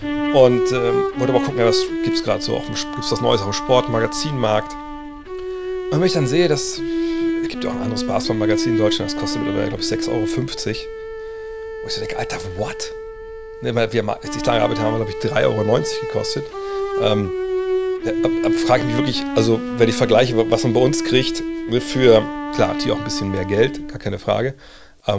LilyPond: \new Staff \with { instrumentName = "viola" } { \time 4/4 \tempo 4 = 80 d'8 fis'8 g'8 cis'8 fis'8 e'8 d'4~ | d'2. fis'4~ | fis'4 e'4 b4 e'4 | d'4 e'4 a'2~ |
a'2. d'4 | a'2 g'4 fis'4 | e'4 d'8 cis'8 b4 e'4~ | e'4 d'2. | }